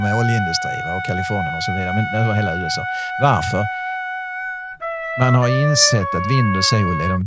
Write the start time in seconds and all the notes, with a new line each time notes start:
0.00 F#5
4.81 E5
5.41 D5
5.99 C#5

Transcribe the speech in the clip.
med oljeindustri va, och Kalifornien och så vidare, men över hela USA. Varför? Man har insett att vind och sol är de